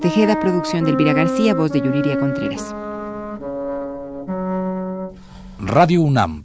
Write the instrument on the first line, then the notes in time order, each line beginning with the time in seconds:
bassoon
0.00 D#4
0.79 C4
1.68 C#4
2.54 G#3
3.39 C#3
4.26 F#3